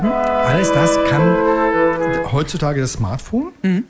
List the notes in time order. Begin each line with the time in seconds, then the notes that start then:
0.00 G#3 B3 B4 E5
0.58 E4 D5
1.15 A3 C5
1.45 A4
1.71 E3 B4
1.99 G#4